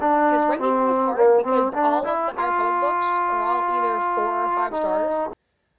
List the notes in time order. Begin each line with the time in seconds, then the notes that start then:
0.00 D4
0.58 C4
1.15 A#3
1.43 C4
1.73 D4
2.03 E4
2.37 F4
4.71 D#4